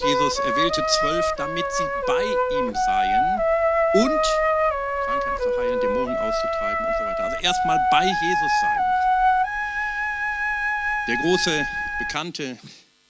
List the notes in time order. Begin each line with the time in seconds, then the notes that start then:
0.00 B4
0.34 C#5
0.68 D#5
1.36 C#5
2.02 B4
2.72 F#5
3.37 E5
4.04 D#5
4.70 C#5
5.38 B4
6.06 E5
7.43 F#5
8.09 G#5
8.77 F#5
9.44 G#5